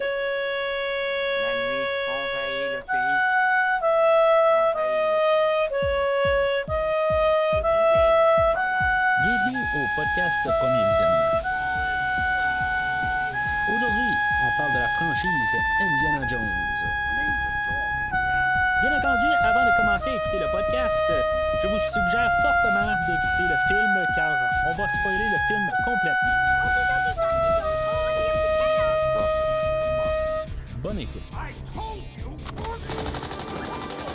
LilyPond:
\new Staff \with { instrumentName = "clarinet" } { \time 4/4 \tempo 4 = 63 cis''2. fis''4 | e''4 dis''4 cis''4 dis''4 | e''4 fis''4 gis''4 e''4 | fis''2 gis''2 |
a''4 gis''2 fis''4 | f''4 dis''2 f''4 | fis''2 gis''4 fis''4~ | fis''8 e''8 dis''2. | }